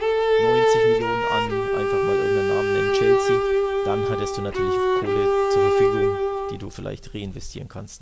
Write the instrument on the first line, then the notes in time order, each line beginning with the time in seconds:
violin
0.00 A4
1.00 A#4
1.49 G4
4.54 F#4
5.05 G4